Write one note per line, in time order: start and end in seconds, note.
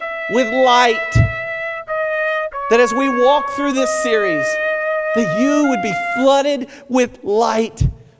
0.00 1.85 E5
1.87 2.49 D#5
2.52 3.76 C#5
3.76 5.62 D#5
5.62 6.25 F5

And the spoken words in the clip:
with light. That as we walk through this series, that you would be flooded with light